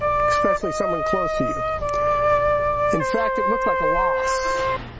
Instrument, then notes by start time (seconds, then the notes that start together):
flute
0.00 D5
0.61 D#5
1.80 D5
2.99 C5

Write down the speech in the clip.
especially someone close to you. In fact, it looks like a loss,